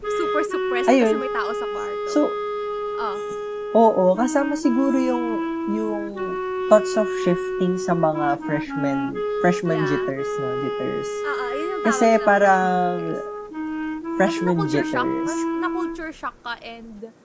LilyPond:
\new Staff \with { instrumentName = "clarinet" } { \time 4/4 \tempo 4 = 120 gis'4 fis'4 gis'2~ | gis'1~ | gis'16 dis'4 e'2~ e'8.~ | e'16 fis'2.~ fis'8.~ |
fis'16 e'8 dis'8 cis'4 gis'4 fis'8.~ | fis'16 gis'2.~ gis'8.~ | gis'2. dis'4 | e'4 dis'4 e'2 | }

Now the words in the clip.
super suppressed Ayun. kasi may tao sa kwarto. So, oh. oo, kasama siguro yung, yung thoughts of shifting sa mga freshmen, freshman Yeah. jitters, no? Jitters. Ah, ah, yun yung tawag Kasi na parang, freshman freshman jitters. Kasi na-culture shock, jitters. mas- na-culture shock ka and